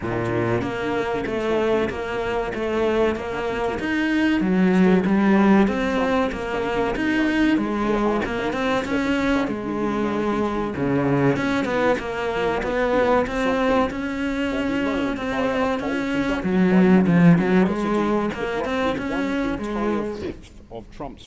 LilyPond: \new Staff \with { instrumentName = "cello" } { \time 4/4 \tempo 4 = 95 ais,4 ais4 a4 ais4 | a4 ais4 dis'4 fis4 | g4 c'4 ais4 dis'4 | gis4 ais8 c'8 cis'4 gis4~ |
gis4 cis4 cis'8 b8 ais4 | b4 c'4 cis'2 | c'4 cis'4 fis4 f8 fis8 | gis4 ais8 c'8 cis'4 gis4 | }